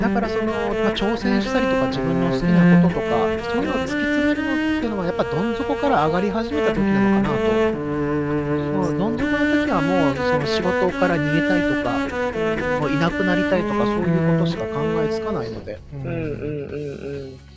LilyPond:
\new Staff \with { instrumentName = "cello" } { \time 4/4 \tempo 4 = 124 g8 a8 ais8 a8 ais8 g8 c'4 | c4 f4 a4 ais8 c'8 | d'4 dis'4 ais2~ | ais4. a8 g4 a4 |
d2. d'4 | cis'4 b8 a8 b8 cis'8 d'4~ | d'8 cis'8 b8 a8 b8 cis'8 d'4 | gis4 e4 a2 | }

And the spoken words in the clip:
だからその、まあ、挑戦したりとか自分の好きなこととか、そういうのを突き詰めるのっていうのはやっぱどん底から上がり始めた時なのかなと。いいですねもうどん底の時はもうその仕事から逃げたいとか、うんもういなくなりたいとかそういうことしか考えつかないので。うんうんうんうんうん。